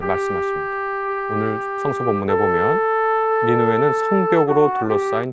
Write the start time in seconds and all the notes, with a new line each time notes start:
0.00 G4
2.27 A4
4.48 F#4
4.89 G4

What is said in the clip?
말씀하십니다. 오늘 성서 본문에 보면 니누에는 성벽으로 둘러싸인